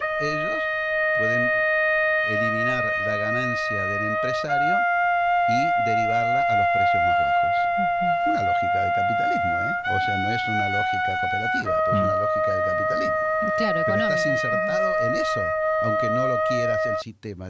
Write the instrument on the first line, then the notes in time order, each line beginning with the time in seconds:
trumpet
0.00 D#5
4.48 F5
9.83 F#5
11.65 D#5